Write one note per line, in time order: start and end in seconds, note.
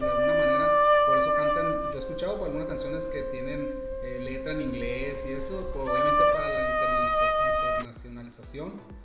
0.00 1.94 D5
1.94 5.87 C5
5.87 6.33 D5
6.33 7.80 D#5